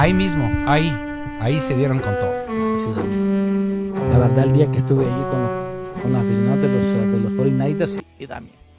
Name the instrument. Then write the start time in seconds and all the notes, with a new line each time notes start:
double bass
0.00 D4
1.47 C4
2.00 B3
2.47 A3
3.00 G3
3.98 C3
5.02 F#3
5.99 G3